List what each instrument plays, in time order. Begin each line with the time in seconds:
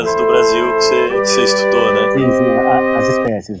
0.00 tuba A3, trombone E4, horn A4, trumpet C5
1.09 tuba G3, trombone G4, horn B4, trumpet D5
2.19 tuba C4, horn C5, trumpet D#5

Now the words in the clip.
as do Brasil que você, que você estudou, né? Sim, sim, a, as espécies,